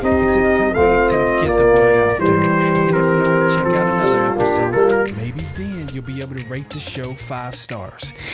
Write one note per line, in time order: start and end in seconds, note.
0.00 0.73 C4
0.00 0.74 D#4
0.00 0.72 G4
0.00 0.73 D#5
0.73 1.44 A3
0.73 1.47 C4
0.73 2.19 F4
0.73 1.10 F5
1.11 1.47 D#5
1.44 2.17 A#3
1.44 2.19 A#3
1.44 2.20 D5
2.18 3.62 E3
2.18 2.90 G3
2.18 3.63 G4
2.18 2.92 C5
2.90 4.35 C4
2.90 3.64 A#4
3.63 4.00 F3
3.63 5.08 F4
3.63 4.36 A4
4.00 4.36 G3
4.35 4.72 A#3
4.35 4.70 D4
4.35 4.71 G4
4.70 5.11 G3
4.70 5.06 A#3
4.70 4.89 A4
4.91 5.09 A#4